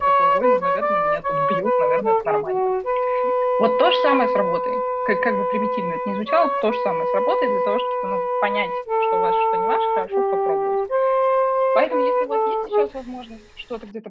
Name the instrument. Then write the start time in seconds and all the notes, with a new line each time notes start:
saxophone
0.00 C#5
0.40 B4
0.59 C#5
0.79 D5
1.22 C#5
1.62 B4
2.02 A4
2.23 G#4
2.43 F#4
2.83 B4
6.24 C#5
6.66 B4
8.85 A4
10.06 G4
10.89 C5
11.88 B4
12.26 A4
12.68 G#4